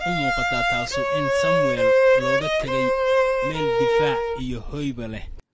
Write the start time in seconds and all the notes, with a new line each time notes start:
0.00 F5
0.91 C#5
1.77 C5
2.20 C#5
2.40 D#5
2.66 C5
3.53 A#4